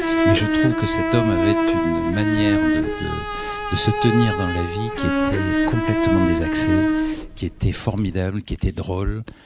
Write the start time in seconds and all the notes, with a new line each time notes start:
0.00 E4
0.39 D#4
0.70 E4
2.13 D#4
2.83 G#4
4.96 C#4
5.36 D#4
5.71 E4
6.41 D#4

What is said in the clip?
mais je trouve que cet homme avait une manière de, de, de se tenir dans la vie qui était complètement désaxée, qui était formidable, qui était drôle.